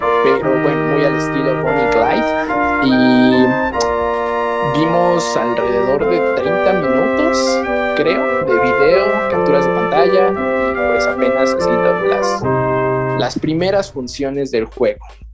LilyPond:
<<
  \new Staff \with { instrumentName = "trumpet" } { \time 4/4 \tempo 4 = 145 d''4 dis''2. | f''4 g''4 f''4 g''4 | a''4 ais''2.~ | ais''2~ ais''8 f''4 g''8~ |
g''8 e''4. f''8 g''4 e''8~ | e''8 f''4 e''4 d''4.~ | d''4 e''4 f''4 e''4 | d''2 c''2 | }
  \new Staff \with { instrumentName = "horn" } { \time 4/4 ais'1~ | ais'1 | c''4 d''2.~ | d''2~ d''8 c''4 d''8~ |
d''8 c''2 d''4 c''8~ | c''1 | b'4 c''4 d''4 c''4~ | c''4 b'4 g'2 | }
  \new Staff \with { instrumentName = "trombone" } { \time 4/4 f'4 g'2. | d'4 dis'4 f'4 dis'4~ | dis'4 f'2.~ | f'4. g'4 c'4 g'8~ |
g'1~ | g'8 f'4 g'4 a'4. | g'1 | a'4 g'8 f'8 dis'2 | }
  \new Staff \with { instrumentName = "tuba" } { \time 4/4 ais4 dis2. | ais4 dis'4 d'4 dis'4 | c'4 ais2.~ | ais4. g4 a4 b8~ |
b8 c'2 b4 c'8 | b8 a4 g4 f4. | g4 c'4 b4 c'4 | f4 g4 c2 | }
>>